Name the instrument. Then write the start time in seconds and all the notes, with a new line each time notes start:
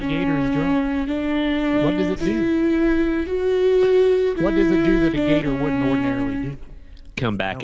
viola
0.00 C#4
1.07 D4
2.20 E4
3.26 F#4
4.35 E4
5.15 D4
5.43 C#4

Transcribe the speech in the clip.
a gator is drunk? What does it do? What does it do that a gator wouldn't ordinarily do? Come back